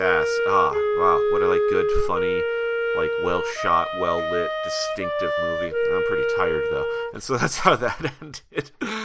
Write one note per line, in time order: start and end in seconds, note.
0.00 0.70 A#4
0.70 2.11 G#4
2.11 3.54 A#4
3.55 4.98 D#5
4.99 5.70 D5
5.70 7.13 A#4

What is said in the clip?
ass. Ah, wow, what a, like, good, funny, like well shot, well lit, distinctive movie. I'm pretty tired though, and so that's how that ended.